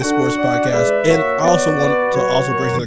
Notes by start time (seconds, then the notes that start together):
0.00 D4 F#4 A4 F#5
0.35 D5
0.71 G#3 B4 E5
1.07 A#3 F#4 C#5
1.41 B3 D5
1.76 B4
2.12 F#3 C#5
2.50 A#4